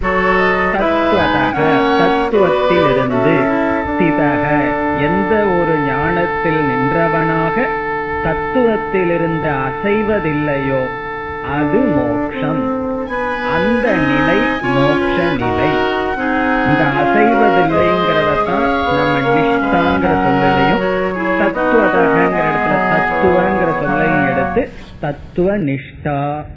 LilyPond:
<<
  \new Staff \with { instrumentName = "flute" } { \time 4/4 \tempo 4 = 78 cis''8 dis''8 e''8 gis''8 fis''4 d''4 | e''4 fis''2.~ | fis''1~ | fis''1~ |
fis''4 gis''2. | fis''2 f''4 dis''4 | f''2 fis''4 cis''4 | dis''2 cis''2 | }
  \new Staff \with { instrumentName = "oboe" } { \time 4/4 a'4 b'4 cis''4 b'4 | a'1~ | a'1~ | a'1~ |
a'4 b'4 dis''4 cis''8 b'8 | ais'4 gis'4. ais'8 c''4 | cis''4. b'8 ais'4. gis'8 | fis'4 gis'2 fis'4 | }
  \new Staff \with { instrumentName = "clarinet" } { \time 4/4 fis'4 e'8 dis'8 cis'4 fis'8 g'8 | fis'8 e'8 d'2.~ | d'1~ | d'1~ |
d'2 dis'4 f'4 | fis'4 dis'4 f'8 fis'8 gis'4~ | gis'4 cis'2 fis'8 e'8 | dis'8 cis'8 b2 ais4 | }
  \new Staff \with { instrumentName = "bassoon" } { \time 4/4 fis4 gis4 ais4 b4 | cis'4 d'2 d4~ | d1~ | d2. d'4 |
c'4 b4 c'4 cis'4 | dis'4 c'4 cis'4 gis4 | cis'8 b8 ais8 gis8 fis2 | b8 ais8 gis8 fis8 e4 fis4 | }
>>